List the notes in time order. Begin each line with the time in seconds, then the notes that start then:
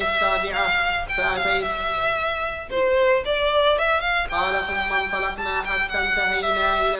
0.00 E5
0.53 F5
1.08 G5
1.35 F5
1.61 E5
2.70 C5
3.25 D5
3.78 E5
4.00 F5
4.29 G5
5.37 A5
5.64 G5
5.89 F#5
6.42 E5